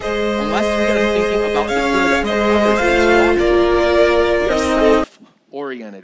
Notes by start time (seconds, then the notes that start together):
0.00 G#3 G#4 C5 D#5
1.67 C#4 C#5 F5
2.23 G#3 C5 D#5
2.76 A3 F4 F5
3.38 A#3 A#4 D5
4.49 C4 D#4 D#5
4.79 A4